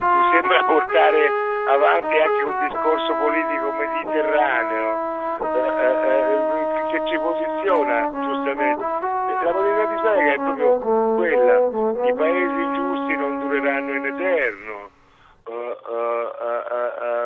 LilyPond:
\new Staff \with { instrumentName = "trombone" } { \time 4/4 \tempo 4 = 133 f'4 fis'4 gis'2~ | gis'8 dis'8 gis'8 fis'8 e'2~ | e'4 dis'4 e'2 | dis'1~ |
dis'4 d'4 cis'4 d'8 e'8 | fis'4 e'4. d'8 cis'8 b8 | a4 b4 a8 b8 cis'4~ | cis'1 | }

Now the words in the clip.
sembra portare avanti anche un discorso politico mediterraneo eh, eh, eh che ci posiziona giustamente. La modernità di Seneca è proprio quella, i paesi ingiusti non dureranno in eterno.